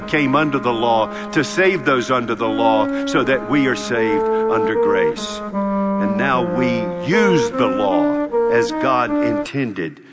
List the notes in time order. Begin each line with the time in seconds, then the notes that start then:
0.00 G#3
2.39 C#4
3.18 G#3
3.93 A3
4.72 A#3
5.15 G#3
5.51 G3
6.32 F3
7.10 A#3
7.50 C4
7.88 D4
8.30 A#3
8.68 D#4
9.06 D4